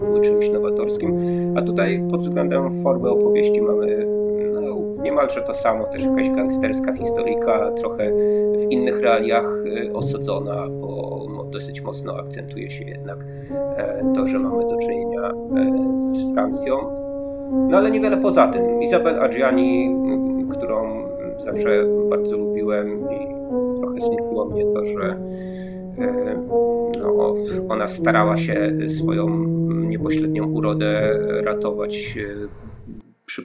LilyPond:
\new Staff \with { instrumentName = "tuba" } { \time 4/4 \tempo 4 = 60 gis4 f2 gis4~ | gis4 cis'4 c'4 ais4 | gis2 cis2~ | cis4. cis'8 c'8 ais4 c'8~ |
c'8 cis'4 c'4 ais4 c'8~ | c'8 cis'4 gis4. cis'8 b8 | ais8 gis8 fis4 b8 ais8 gis8 fis8 | e8 dis8 e4 dis4 gis4 | }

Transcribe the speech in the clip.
były czymś nowatorskim, a tutaj pod względem formy opowieści mamy no, niemalże to samo, też jakaś gangsterska historyjka, trochę w innych realiach y, osadzona, bo dosyć mocno akcentuje się jednak to, że mamy do czynienia e, z Francją. No ale niewiele poza tym. Izabel Adriani, m, którą zawsze bardzo lubiłem i trochę smuciło mnie to, że e, no, ona starała się swoją niepośrednią urodę ratować e, przy